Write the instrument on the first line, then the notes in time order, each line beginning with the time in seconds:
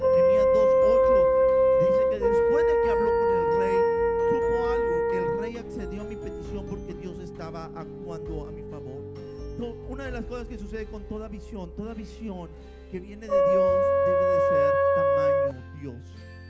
horn
0.00 C5
2.21 A#4
5.54 G#4
13.28 C#5